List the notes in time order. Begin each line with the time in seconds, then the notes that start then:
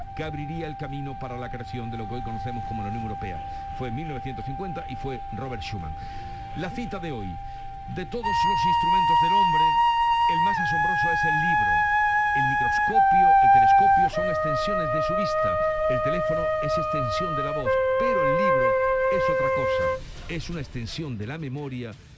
0.00 G5
8.22 A#5
10.56 G#5
12.93 G5
14.12 D#5
17.64 C5